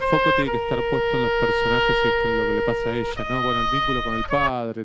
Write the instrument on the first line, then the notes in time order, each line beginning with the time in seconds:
oboe
0.00 C5
0.46 A#4
3.16 D#5
4.28 C#5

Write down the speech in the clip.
foco tiene que estar puesto en los personajes y es que en lo que le pasa a ella, ¿no? Bueno, el vínculo con el padre